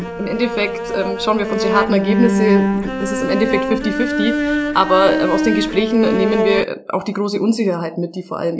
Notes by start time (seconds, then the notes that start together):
0.00 A#3
1.43 A3
1.87 G3
2.86 C4
3.81 D4
4.74 D#4
5.71 A3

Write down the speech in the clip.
im Endeffekt ähm, schauen wir auf unsere harten Ergebnisse, es ist im Endeffekt 50-50, aber ähm, aus den Gesprächen nehmen wir auch die große Unsicherheit mit, die vor allem